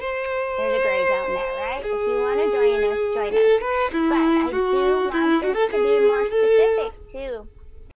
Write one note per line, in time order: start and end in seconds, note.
0.00 1.80 C5
1.82 3.31 G#4
3.31 3.61 A4
3.61 3.91 B4
3.92 4.52 E4
4.52 5.12 F#4
5.13 5.43 E4
5.43 5.54 F#4
5.54 5.69 A4
5.71 6.30 G#4
6.30 6.90 A4